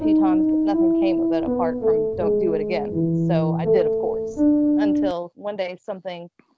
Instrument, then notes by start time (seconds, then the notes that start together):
tuba
0.00 D#4
0.73 E4
1.45 B3
1.81 A3
2.20 G#3
2.91 E3
3.64 A3
4.36 D4